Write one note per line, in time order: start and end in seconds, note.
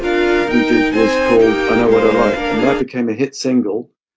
0.00 0.47 D4
0.00 0.47 F4
0.00 0.92 A#4
0.00 0.50 F5
0.47 0.94 D#4
0.47 2.35 D#4
0.47 0.91 G5
0.91 1.40 C4
0.91 1.39 C5
0.91 1.38 G#5
1.40 1.86 A#3
1.40 1.88 G4
1.40 1.87 G5
1.86 2.33 G#3
1.86 2.36 C5
1.86 2.82 F5
2.35 2.82 A#3
2.35 2.82 D4
2.35 2.58 A#4
2.58 2.82 G#4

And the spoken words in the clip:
we did was called I Know What I Like, and that became a hit single.